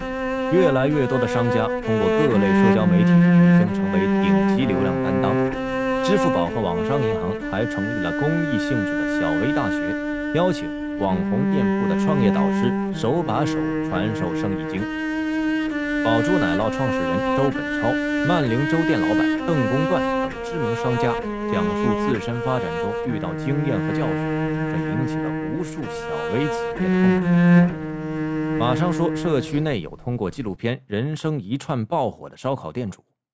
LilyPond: \new Staff \with { instrumentName = "cello" } { \time 4/4 \tempo 4 = 65 c'4 b4 a8 g8 f4 | g4 c4 c'4 a4 | d'1 | g2 dis2 |
dis'4 d'4 c'4 d'4 | dis'4 c'4 ais4 gis4 | ais4 dis2. | ais4 fis8 f8 dis2 | }